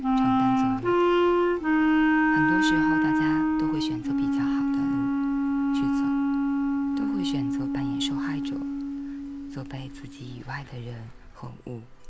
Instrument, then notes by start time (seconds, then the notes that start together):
clarinet
0.00 C4
0.82 F4
1.60 D#4
4.00 C#4